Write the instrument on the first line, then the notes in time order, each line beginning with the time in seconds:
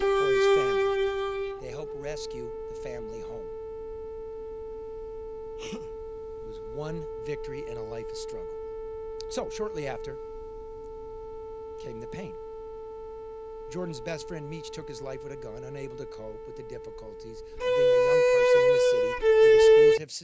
violin
0.00 G4
1.59 A4
17.60 B4
19.20 A4